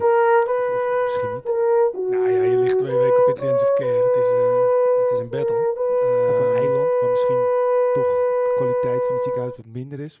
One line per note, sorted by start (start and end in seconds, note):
0.00 0.46 A#4
0.46 1.42 B4
1.45 1.93 A#4
1.94 2.87 F#4
2.87 3.35 B4
3.38 3.82 C#5
3.82 5.26 B4
5.31 5.76 A#4
5.76 9.60 B4